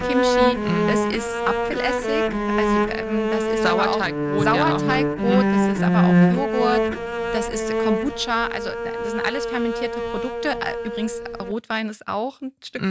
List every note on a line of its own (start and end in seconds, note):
0.00 0.55 B3
0.55 1.12 G#3
1.15 1.73 A#3
1.74 2.02 B3
2.02 2.31 A3
2.32 2.88 G#3
2.88 4.03 A3
4.04 5.17 D3
5.17 5.74 G3
5.77 6.34 F3
6.34 6.92 A3
6.93 7.51 A#3
7.51 8.06 A3
8.06 11.51 A#3